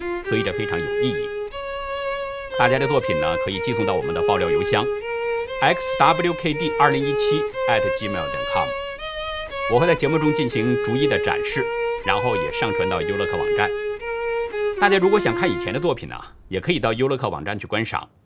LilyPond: \new Staff \with { instrumentName = "violin" } { \time 4/4 \tempo 4 = 120 f'8 g'8 gis'2 cis''4~ | cis''4 c''8 ais'8 c''4 ais'4 | gis'2 ais'4 c''4~ | c''4 ais'4 gis'4 c''4 |
cis''2 dis''4 cis''8 b'8 | ais'4 gis'2 ais'4 | b'4 ais'4 gis'2 | ais'4 gis'8 fis'8 f'2 | }